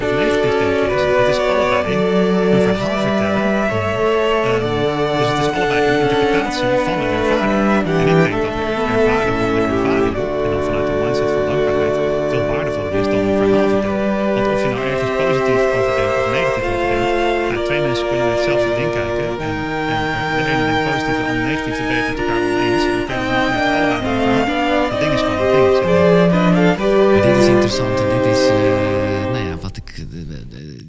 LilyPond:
<<
  \new Staff \with { instrumentName = "violin" } { \time 4/4 \tempo 4 = 65 d''2. e''4~ | e''4 fis''2. | e''8 fis''16 g''16 e''2 d''4~ | d''1 |
e''2 f''4 d''4~ | d''4 g''2~ g''8 gis''8 | ais''4 g''4 f''4 dis''4 | d''8 dis''16 f''16 d''4 c''2 | }
  \new Staff \with { instrumentName = "violin" } { \time 4/4 a'4 b'8 cis''8 d''2 | cis''4 d''4 a'4 b'4~ | b'8 g'8 a'4. g'8 fis'4~ | fis'2 g'4 b'4 |
c''2. ais'4~ | ais'1~ | ais'4 dis''4. d''4 c''8~ | c''8 b'16 a'16 b'4 g'2 | }
  \new Staff \with { instrumentName = "viola" } { \time 4/4 fis'2 a'4 b'4 | a'2 d'2~ | d'4. b8 cis'4 a4~ | a2 d'4 g'4~ |
g'2 f'2~ | f'4 dis'2. | f'4 dis'8 d'8 c'8 d'8 dis'8 g'8 | gis'8 d'8 g'8 f'8 dis'2 | }
  \new Staff \with { instrumentName = "cello" } { \time 4/4 d'8 cis'8 b4 fis4 g4 | a4 d4 d'8 cis'8 b8 a8 | g8 e8 a4 a,4 d4~ | d2 g2 |
c'4 ais4 a4 ais4 | ais,4 dis2 dis'4 | d'4 c'8 ais8 a8 b8 c'4 | f4 g4 c2 | }
>>